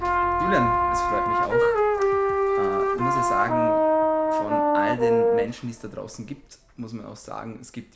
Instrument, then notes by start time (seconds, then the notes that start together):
trombone
0.00 F4
1.50 A#4
1.75 G#4
1.98 G4
2.98 F4
3.48 D#4
4.47 D4
4.97 A#3